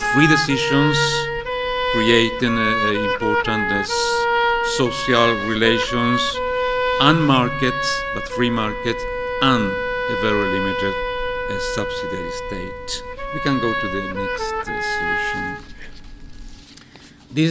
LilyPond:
\new Staff \with { instrumentName = "oboe" } { \time 4/4 \tempo 4 = 123 gis'4 ais'2 b'4~ | b'4 cis''4 b'8 ais'8 gis'4 | ais'2 cis''4. b'8 | cis''4 b'2 cis''4~ |
cis''4 b'2.~ | b'1~ | b'2. cis''4~ | cis''4 b'8 a'8 gis'2 | }